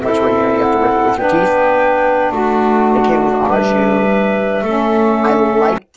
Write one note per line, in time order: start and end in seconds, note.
0.00 1.18 C4
0.00 1.16 E4
0.00 1.19 A4
0.00 0.58 E5
0.60 1.17 F#5
1.17 2.31 B3
1.17 4.63 D4
1.17 2.33 B4
1.17 2.32 G5
2.31 3.47 A3
2.31 3.48 F#4
2.31 3.49 F#5
3.48 4.62 G3
3.48 4.63 B4
3.48 5.78 E5
4.62 5.77 A3
4.62 5.78 C#4
4.62 5.78 A4